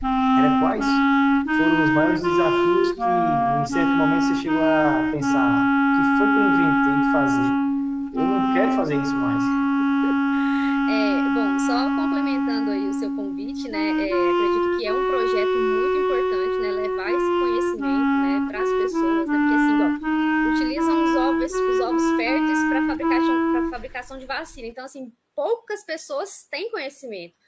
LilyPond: \new Staff \with { instrumentName = "clarinet" } { \time 4/4 \tempo 4 = 81 c'4 cis'4 dis'4 f'4 | ais4 cis'4 dis'4 cis'4~ | cis'2. c'4 | cis'1~ |
cis'2~ cis'8 dis'8 f'4 | fis'2. f'4 | cis'4 fis'8 e'8 d'4 dis'4 | e'4 fis'8 e'8 dis'4 e'4 | }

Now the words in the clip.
era quais foram os maiores desafios que, em certo momento, você chegou a pensar, que foi que eu inventei de fazer? Eu não quero fazer isso mais. É, bom, só complementando aí o seu convite, né? É, acredito que é um projeto muito importante, né? Levar esse conhecimento, né, para as pessoas, né? Porque assim, ó, utilizam os ovos, os ovos férteis para fabricação, fabricação de vacina. Então, assim, poucas pessoas têm conhecimento.